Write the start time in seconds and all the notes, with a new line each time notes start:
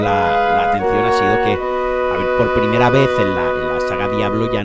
0.00 G#3 G#4 B4 F5
0.78 A#3 F#4 C#5 F#5
1.52 B4 D#5
1.59 B3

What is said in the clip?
la, la atención ha sido que a ver, por primera vez en la, en la saga Diablo ya